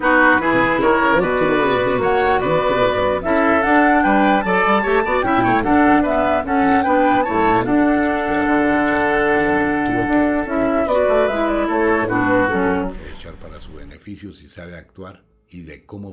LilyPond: <<
  \new Staff \with { instrumentName = "flute" } { \time 4/4 \tempo 4 = 149 b'2 cis''4 d''4~ | d''4 fis''4 d''2 | e''4 fis''4 g''4 a''4~ | a''4 g''4 fis''4 e''4 |
fis''4 g''4 a''4 fis''4~ | fis''1~ | fis''2 e''4 d''4 | e''8 d''8 cis''4 b'4 a'4 | }
  \new Staff \with { instrumentName = "oboe" } { \time 4/4 fis'4 gis'4 ais'4 b'4~ | b'4 cis''4 b'2 | a'2 b'4 d''4 | cis''8 d''8 e''8 cis''8 a'4 b'4 |
a'4 b'4 cis''4 a'4~ | a'1~ | a'2. b'4~ | b'4 a'4 fis'2 | }
  \new Staff \with { instrumentName = "clarinet" } { \time 4/4 dis'4 e'2 fis'4~ | fis'1 | e'4 d'2 a'4 | g'8 fis'8 e'4 d'4 b4 |
cis'4 d'4 e'4 d'4~ | d'1~ | d'2 e'4 fis'4 | e'2 d'4 cis'4 | }
  \new Staff \with { instrumentName = "bassoon" } { \time 4/4 b4 e4 dis8 cis8 b,4 | b4 ais4 b2 | cis'4 d'4 g4 fis8 g8 | a8 b8 cis'8 a8 d'2 |
cis'4 b4 a4 d'4~ | d'4 d2.~ | d4 d'4 cis'4 b8 a8 | gis4 a4 b4 fis4 | }
>>